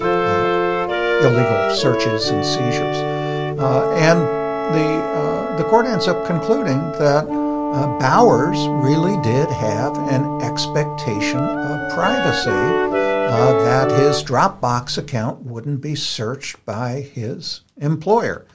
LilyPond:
<<
  \new Staff \with { instrumentName = "clarinet" } { \time 4/4 \tempo 4 = 135 c''2 d''4 e''4 | cis''4 d''2. | e''1~ | e''1~ |
e''16 fis''2.~ fis''8.~ | fis''1~ | fis''4. e''8 fis''2~ | fis''4 e''2 d''4 | }
  \new Staff \with { instrumentName = "clarinet" } { \time 4/4 a'2 ais'2 | a'1~ | a'1~ | a'1~ |
a'1~ | a'1~ | a'2. cis''4 | fis'4 b'4 a'2 | }
  \new Staff \with { instrumentName = "saxophone" } { \time 4/4 f'2. g'4 | e'4 fis'2. | cis'1~ | cis'1~ |
cis'16 d'2.~ d'8.~ | d'1~ | d'2. cis'4 | d'2 cis'4 fis'4 | }
  \new Staff \with { instrumentName = "tuba" } { \time 4/4 f2 ais4 g4 | a4 d2. | a1~ | a1~ |
a16 d'2 d4.~ d16~ | d1~ | d4 d'4. cis'8 b8 ais8 | b8 a8 g4 a4 d4 | }
>>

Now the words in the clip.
uh, illegal searches and seizures. Uh, and the, uh, the court ends up concluding that uh, Bowers really did have an expectation of privacy uh, that his Dropbox account wouldn't be searched by his employer.